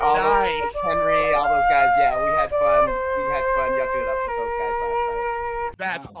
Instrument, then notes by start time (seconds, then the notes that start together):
flute
0.00 A#4
0.73 D5
1.43 F5
2.11 D#5
2.51 D5
2.86 C5
4.27 A#4